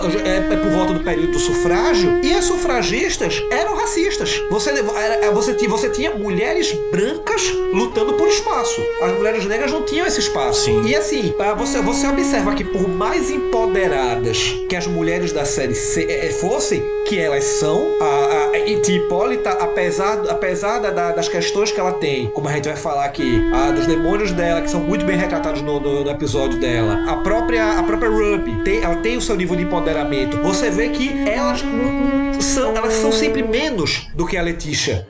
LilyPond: \new Staff \with { instrumentName = "viola" } { \time 4/4 \tempo 4 = 57 dis'4 f'2 gis'4~ | gis'2. fis'8 gis'8 | ais'4 gis'2 cis'4 | fis'2 gis'2~ |
gis'1~ | gis'2 e'4 d'4~ | d'4 e'2. | d'4. cis'16 b16 cis'4 a4 | }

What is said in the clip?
é- é por volta do período do sufrágio e as sufragistas eram racistas. Você era- você tinha, você tinha mulheres brancas lutando por espaço. As mulheres negras não tinham esse espaço. Sim. E assim, ah, você, você observa que por mais empoderadas que as mulheres da série se- eh, fossem, que elas são, a, a, Hipólita, apesar, apesar da- da- das questões que ela tem, como a gente vai falar aqui, a, dos demônios dela, que são muito bem retratados no, no- no episódio dela, a própria, a própria Ruby, tem, ela tem o seu nível de empoderamento. Você vê que elas são, elas são sempre menos do que a Letícia.